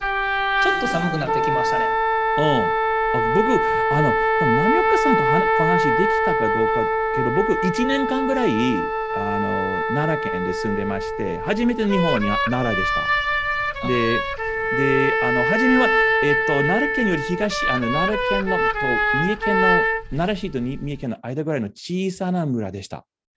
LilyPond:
\new Staff \with { instrumentName = "oboe" } { \time 4/4 \tempo 4 = 96 g'2 a'2~ | a'1~ | a'1~ | a'1~ |
a'2. b'8 cis''8 | d''2 cis''4 a'4~ | a'1 | d''8 cis''8 b'8 a'8 gis'4 a'4 | }